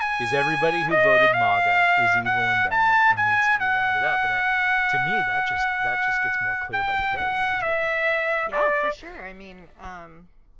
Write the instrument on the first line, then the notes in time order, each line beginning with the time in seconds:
trumpet
0.00 G#5
0.90 D#5
1.33 F5
2.24 F#5
2.70 A5
3.16 G#5
3.59 F#5
6.72 G5
7.17 F#5
7.61 E5
8.52 D5